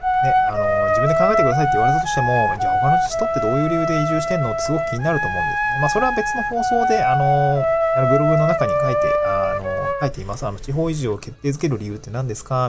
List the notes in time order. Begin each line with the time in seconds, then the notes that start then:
0.00 F#5
0.53 D#5
1.05 E5
1.51 F#5
2.04 G#5
2.57 F#5
3.09 E5
4.98 G#5
6.55 F#5
7.55 E5
8.58 D5
9.62 C#5